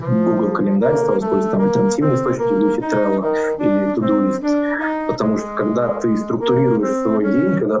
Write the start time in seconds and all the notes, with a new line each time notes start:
0.00 F3
0.80 A#3
1.20 A3
1.57 A#3
2.00 C4
2.37 A#3
2.81 D#4
3.20 D#3
3.57 D4
4.01 C4
4.41 D4
4.78 D#4
5.21 G#3
6.39 A#3
6.80 C4
7.21 C#4